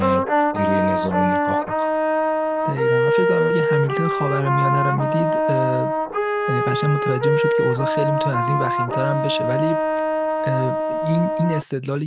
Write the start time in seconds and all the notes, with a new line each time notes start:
0.00 C4
0.27 D4
0.54 D#4
1.11 D4
1.67 D#4
2.76 A#4
3.88 G4
4.44 F4
4.98 D#4
6.13 G#4
7.20 A#4
7.78 D#4
8.32 F4
8.90 D#4